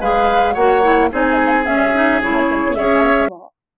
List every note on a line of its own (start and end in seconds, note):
0.00 0.55 G#3
0.00 0.56 G#4
0.00 0.53 B4
0.00 0.53 F5
0.53 1.10 A#3
0.53 0.82 F#4
0.53 1.08 C#5
0.53 1.08 F#5
0.82 1.10 E4
1.11 1.66 C4
1.11 1.65 D#4
1.11 2.76 G#4
1.11 1.65 G#5
1.65 1.92 C#4
1.65 2.21 C#4
1.65 2.21 E5
1.94 2.21 D#4
2.21 2.77 C#3
2.21 2.76 E4
2.21 2.74 C#5
2.74 3.29 C#4
2.74 3.29 G#4
2.74 3.29 C#5
2.74 3.29 E5